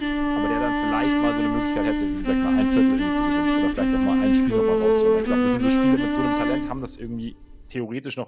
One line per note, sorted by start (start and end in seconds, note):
0.00 2.24 D4
2.24 2.98 C4
2.98 3.73 D4
3.77 4.50 C4
4.50 5.25 A3
5.25 5.60 B3
5.60 5.96 C4
5.96 6.71 D4